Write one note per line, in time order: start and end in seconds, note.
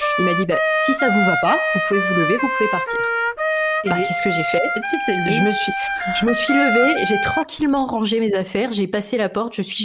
0.00 0.48 D5
0.50 0.98 D#5
0.98 1.44 F5
1.44 1.92 D#5
1.92 2.38 D5
2.38 2.86 C5
2.86 3.34 A#4
3.37 3.85 D#5
3.86 4.82 F5
4.82 6.00 G5
6.00 6.24 F5
6.26 6.47 D#5
6.47 6.95 F5
6.95 7.43 G5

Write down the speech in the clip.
Il m'a dit, bah, si ça vous va pas, vous pouvez vous lever, vous pouvez partir. Bah, qu'est-ce que j'ai fait? Tu t'es Je me suis, je me suis levée, j'ai tranquillement rangé mes affaires, j'ai passé la porte, je suis